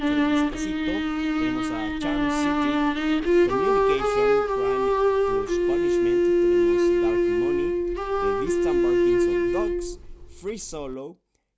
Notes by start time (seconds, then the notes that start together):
0.00 D4
0.54 D#4
2.01 D4
2.95 D#4
3.25 F4
3.49 G4
3.99 G#4
4.48 G4
5.47 F4
7.95 G4
8.45 F4